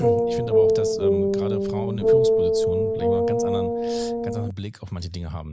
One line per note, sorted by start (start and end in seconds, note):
0.00 0.50 A#3
0.50 0.99 A3
0.99 1.99 G3
2.01 2.99 A3
2.99 4.49 A#3